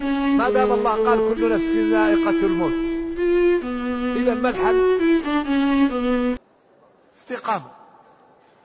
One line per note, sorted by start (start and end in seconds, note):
0.00 0.42 C#4
0.42 0.88 G#3
0.94 1.36 A3
1.36 3.16 E4
3.16 3.61 F4
3.61 4.52 B3
4.55 4.99 F#4
4.99 5.22 E4
5.24 5.45 D4
5.45 5.89 C#4
5.89 6.35 B3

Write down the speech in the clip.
ما دام الله قال كل نفس ذائقة الموت. إذا ما الحل؟ استقامة.